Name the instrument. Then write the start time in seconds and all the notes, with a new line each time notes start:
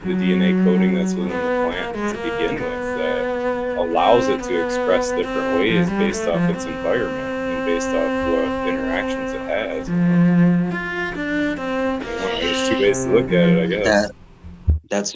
cello
0.04 F#3
1.29 B3
1.73 A#3
1.94 G#3
2.14 A#3
2.58 B3
3.97 C4
4.39 B3
5.23 C4
5.69 F3
5.88 G3
6.11 A3
6.33 F3
6.54 C4
9.86 F3
10.71 F4
11.15 D4
11.57 C4
12.03 A#3
12.41 C4
12.86 C3
13.29 F3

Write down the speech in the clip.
the DNA coding that's within the plant to begin with that allows it to express different ways based off its environment and based off what interactions it has, you know. So, I don't know. There's two ways to look at it, I guess. That, that's